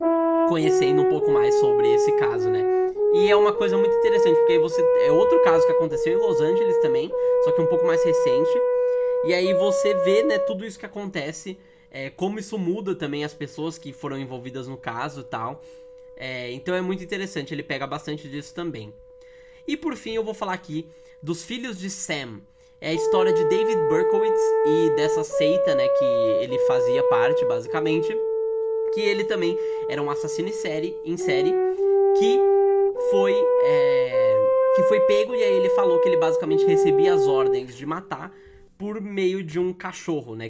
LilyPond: \new Staff \with { instrumentName = "horn" } { \time 4/4 \tempo 4 = 51 e'8 fis'8 gis'4 fis'8 gis'8 ais'4 | b'4 ais'4 b'2 | cis''4 b'2.~ | b'1~ |
b'2.~ b'8 a'8~ | a'4. cis''4 b'4 a'8~ | a'2~ a'8 fis'8 g'4 | b'4 c''4 b'4 g'4 | }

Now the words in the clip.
conhecendo um pouco mais sobre esse caso, né? E é uma coisa muito interessante, porque aí você. É outro caso que aconteceu em Los Angeles também, só que um pouco mais recente. E aí você vê, né, tudo isso que acontece, é, como isso muda também as pessoas que foram envolvidas no caso e tal. É, então é muito interessante, ele pega bastante disso também. E por fim eu vou falar aqui dos filhos de Sam. É a história de David Berkowitz e dessa seita, né, que ele fazia parte, basicamente. Que ele também era um assassino em série, em série que foi é, que foi pego e aí ele falou que ele basicamente recebia as ordens de matar por meio de um cachorro, né?